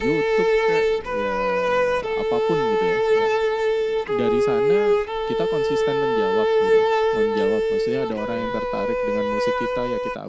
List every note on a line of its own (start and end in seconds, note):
0.00 1.01 A4
1.04 2.02 B4
2.02 4.06 A4
4.07 5.07 G#4
5.07 8.12 A4
8.16 10.16 B4